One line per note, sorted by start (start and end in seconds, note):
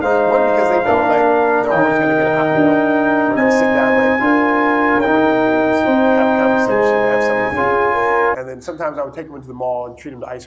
0.00 0.83 G#3
0.00 0.84 D#4
0.00 0.85 C5
0.00 1.67 F5
0.84 1.72 A#3
0.84 1.67 D4
0.84 3.35 A#4
1.69 2.53 D#3
1.69 4.19 D#4
1.69 3.35 G5
2.53 3.35 D4
3.35 4.19 C4
3.35 4.21 C5
3.35 5.01 G#5
4.19 5.03 D4
4.19 5.02 F4
4.19 5.85 A#4
5.01 7.53 D#4
5.01 5.86 D#4
5.01 6.67 G5
5.85 6.67 C4
5.85 7.51 C5
6.67 7.51 G#3
6.67 8.35 G#5
7.51 8.34 C#4
7.51 8.35 F4
7.51 7.93 G#4
7.93 8.35 A#4